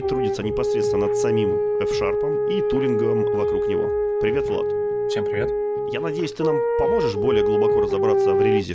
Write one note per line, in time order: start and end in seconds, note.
0.00 0.38 G4
0.41 6.39 G#4
6.39 7.13 A#4
7.13 7.88 G#4
7.88 8.63 G4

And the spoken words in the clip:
трудится непосредственно над самим F-Sharp и тулингом вокруг него. Привет, Влад. Всем привет. Я надеюсь, ты нам поможешь более глубоко разобраться в релизе